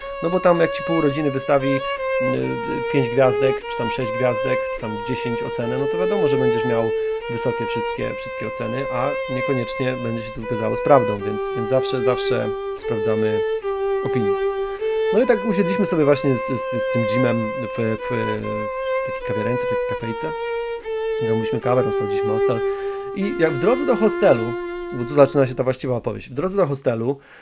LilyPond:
\new Staff \with { instrumentName = "violin" } { \time 4/4 \tempo 4 = 75 cis''2 c''16 cis''16 c''8 ais'4 | gis'8 ais'8 c''4 ais'4 a'4~ | a'4 ais'4 c''2~ | c''4 b'4 g'2 |
a'4 g'4. a'8 b'4 | c''2~ c''8 b'8 c''4 | b'4 ais'4 a'4 g'4~ | g'4 f'2. | }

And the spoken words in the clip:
no bo tam jak ci pół rodziny wystawi 5 gwiazdek, czy tam 6 gwiazdek, czy tam 10 ocenę, no to wiadomo, że będziesz miał wysokie wszystkie, wszystkie oceny, a niekoniecznie będzie się to zgadzało z prawdą, więc, więc zawsze, zawsze sprawdzamy opinię. No i tak usiedliśmy sobie właśnie z, z, z tym Jimem w, w, w takiej kawiarence, w takiej kafejce. Zamówiliśmy kawę, tam sprawdziliśmy hostel. I jak w drodze do hostelu, bo tu zaczyna się ta właściwa opowieść, w drodze do hostelu